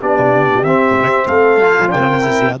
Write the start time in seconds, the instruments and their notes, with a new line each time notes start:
0.00 tuba B3, trombone D4, horn G4, trumpet D5
0.63 tuba C4, trombone C4, trumpet E5
1.26 tuba A3, horn A4, trumpet F5
1.61 trombone F4
1.78 tuba F3
1.91 tuba C4, horn A#4, trumpet G5
2.21 trombone E4